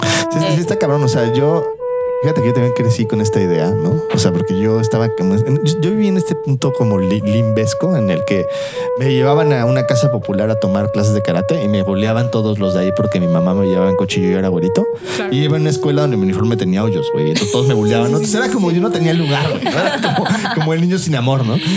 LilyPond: \new Staff \with { instrumentName = "horn" } { \time 4/4 \tempo 4 = 100 e'4 a'2 b'4~ | b'4 a'2.~ | a'2. b'4 | cis''2~ cis''8 b'8 a'4 |
d''4 cis''2.~ | cis''4 d''4 cis''8 b'4 gis'8 | ais'4 fis'2. | ais'4 gis'4. fis'8 f'4 | }